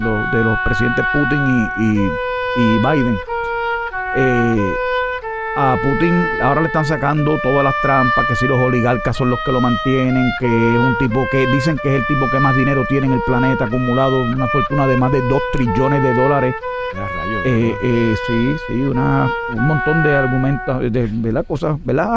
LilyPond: \new Staff \with { instrumentName = "oboe" } { \time 4/4 \tempo 4 = 92 fis'2. b'4~ | b'4 ais'4 fis'4 b'4 | a'2. d''4~ | d''2 dis''4. f''8 |
ais'4 c''4 d''2 | ais'4 dis''4 d''8 c''8 b'4 | a'4. b'8 cis''4 b'4~ | b'4 ais'4 fis'2 | }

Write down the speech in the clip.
de los presidentes Putin y, y, Biden. Eh, a Putin ahora le están sacando todas las trampas, que si los oligarcas son los que lo mantienen, que es un tipo que dicen que es el tipo que más dinero tiene en el planeta, acumulado una fortuna de más de 2 trillones de dólares. Rayos, eh, eh, sí, sí, una, un montón de argumentos, de, ¿verdad? Cosas, ¿verdad?